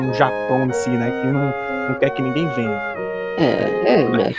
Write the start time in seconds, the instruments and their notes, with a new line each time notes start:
0.00 tuba G#3, trombone D#4, horn C5, trumpet G#5
0.66 tuba A#3, trombone A#4, horn C#5, trumpet F#5
1.01 tuba C4, horn D#5
1.33 tuba C#4, trombone G#4, horn C#5, trumpet F5
1.68 tuba C4
1.98 tuba A#3, trombone F#4, trumpet F#5
2.61 tuba G#3, trombone G#4, trumpet F5
2.95 tuba F#3, trombone A#4, trumpet D#5
3.47 horn A#4
3.60 tuba G#3, trombone G#4, horn C5
3.96 trombone F#4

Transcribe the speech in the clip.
um Japão em si, né? Que não, não quer que ninguém venha. É, é, Mef.